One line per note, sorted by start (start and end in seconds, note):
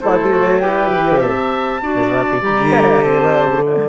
0.00 0.61 A3
0.00 0.29 E4
0.00 0.61 A4
0.00 0.59 C5
0.29 0.59 F#4
0.59 1.21 E4
0.59 1.80 G4
0.59 1.20 B4
0.59 1.20 G5
1.20 1.81 C4
1.20 1.80 E5
1.20 2.43 A5
1.81 2.41 D4
1.81 2.40 F#4
1.81 3.04 D5
2.40 3.02 G3
2.40 3.61 G4
2.40 3.03 A#5
3.02 3.62 C4
3.02 3.62 C5
3.02 3.62 A5